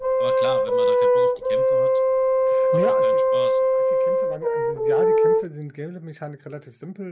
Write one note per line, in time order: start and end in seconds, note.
0.00 0.67 C5
0.67 1.35 B4
1.41 4.41 C5
4.41 4.75 A#4
4.76 5.44 A4